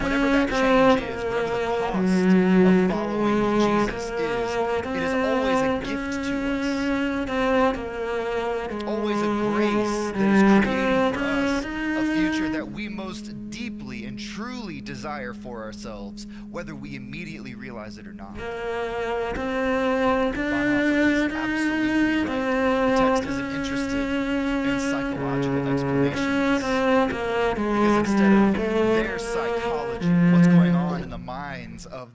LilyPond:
\new Staff \with { instrumentName = "cello" } { \time 4/4 \tempo 4 = 62 cis'8 c'8 ais4 fis4 gis4 | ais4 c'4 cis'4. c'8 | ais4 gis4. g8 c'8 cis'8 | dis'4 gis2.~ |
gis2. ais4 | c'4 d'4 dis'4 c'4 | cis'2 cis4 cis'8 c'8 | ais8 gis8 g8 a8 ais4 f4 | }